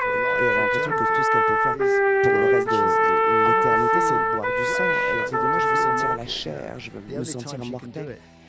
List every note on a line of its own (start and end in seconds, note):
0.00 0.88 B4
0.89 1.78 A4
1.79 2.66 G4
2.66 4.42 A4
4.42 5.30 B4
5.32 6.20 A4